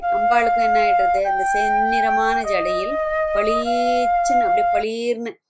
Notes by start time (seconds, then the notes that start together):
0.00 F5
1.23 G5
2.43 D#5
3.64 F5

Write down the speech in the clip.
அம்பாளுக்கும் என்ன ஆயிடுறது? அந்த செந்நிறமான ஜடையில் பளீச்சுன்னு அப்படியே பளீர்னு